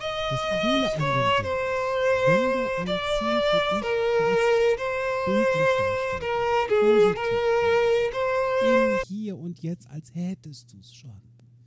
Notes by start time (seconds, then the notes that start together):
0.00 D#5
0.99 C#5
1.42 C5
2.86 D5
3.82 A#4
4.77 C5
6.20 A#4
6.68 G#4
7.16 A#4
8.13 C5